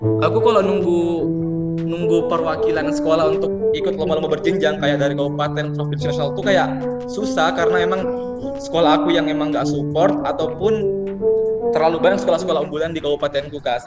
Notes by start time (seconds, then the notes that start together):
0.01 A2
0.38 A3
0.61 G#3
0.78 F#3
1.19 E3
2.01 A3
2.19 B3
2.39 C#4
2.56 A3
2.80 D4
3.21 G3
3.59 A3
3.79 G3
4.02 F#3
4.41 G3
4.79 D3
6.01 B3
6.42 C4
6.79 B3
7.20 C4
7.59 A3
8.01 B3
8.42 C#4
8.80 D4
9.59 D3
9.99 D4
10.20 C#4
10.41 B3
10.62 A3
10.79 G3
11.20 A3
11.60 A#3
11.98 B3
12.38 F#3